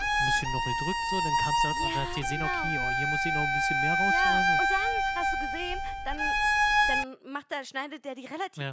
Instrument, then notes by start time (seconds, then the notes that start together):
violin
0.00 G#5
0.44 A#5
2.21 G5
6.17 G#5